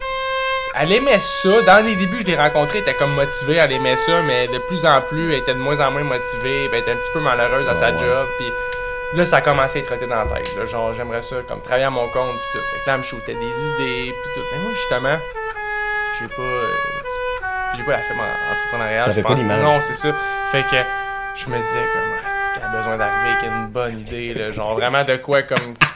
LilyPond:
\new Staff \with { instrumentName = "oboe" } { \time 4/4 \tempo 4 = 81 c''4 cis''2 b'4~ | b'4 a'4 b'2~ | b'1~ | b'1 |
cis''2 ais'4 b'4~ | b'8. a'16 gis'4 cis''4 b'8 fis'8 | gis'2 a'4 g'4~ | g'4 a'4 g'8 fis'8 g'4 | }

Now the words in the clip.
elle aimait ça. Dans les débuts, je l'ai rencontrée, elle était comme motivée, elle aimait ça, mais de plus en plus, elle était de moins en moins motivée, puis elle était un petit peu malheureuse à Ah, sa ouais. job. Puis là, ça a commencé à être dans la tête. là. Genre, j'aimerais ça, comme travailler à mon compte, puis tout. Fait que là, elle me shootait des idées, puis tout. Mais moi, justement, j'ai pas. euh, j'ai pas la en- entrepreneuriale. Je pas pense. l'image. Non, c'est ça. Fait que je me disais, comme, ah, c'est qu'elle a besoin d'arriver avec une bonne idée, là, genre vraiment de quoi, comme,